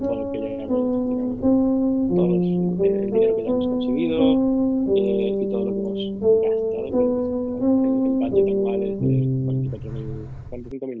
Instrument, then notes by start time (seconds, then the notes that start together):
tuba
0.00 C#4
0.68 B3
1.41 C4
2.08 F3
2.77 G3
3.12 A3
3.46 B3
4.17 C4
4.86 G3
6.21 A3
6.92 B3
7.60 C4
8.31 G3
8.99 C3